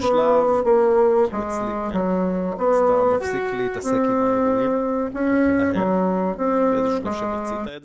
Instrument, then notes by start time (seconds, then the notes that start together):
bassoon
0.00 B3
0.64 A#3
1.31 G#3
1.92 F#3
2.57 B3
3.19 F#4
3.83 C4
5.13 C#4
5.74 F#3
6.37 C4
7.04 G#3